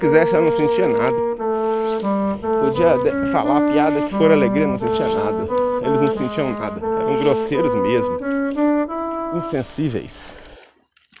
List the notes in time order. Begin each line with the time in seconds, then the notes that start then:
0.00 A#3
1.37 A3
2.01 G3
2.41 A3
2.73 B3
3.06 C#4
3.42 D4
4.10 G3
4.79 A3
5.47 B3
5.81 A3
6.14 G#3
6.80 A3
7.52 B3
8.19 C#4
8.54 D4
8.87 E4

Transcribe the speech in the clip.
quisesse, ela não sentia nada. Podia falar a piada que for alegria, não sentia nada. Eles não sentiam nada. Eram grosseiros mesmo. Insensíveis.